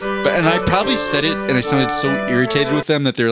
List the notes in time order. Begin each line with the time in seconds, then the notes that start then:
0.00 G3 G4 B4 D5
0.39 F#3 A4
0.61 B4
0.79 D3 G4 C5
1.04 F#4
1.21 G3 G4 B4
1.60 D3 A4 D5 F#5
2.02 G3 B4 E5
2.44 A3 A4 C#5
2.64 G4 B4